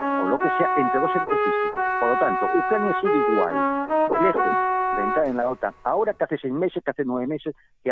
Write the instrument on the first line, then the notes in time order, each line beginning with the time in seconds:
trombone
0.00 C#4
0.39 F#4
1.29 G#4
1.76 F#4
3.04 G#4
3.49 C#4
3.88 D#4
4.13 E4
4.37 F#4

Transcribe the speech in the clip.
o lo que sea entre dos entes distintos. Por lo tanto, Ucrania sigue igual, de lejos, de entrar en la OTAN, ahora que hace seis meses, que hace nueve meses, que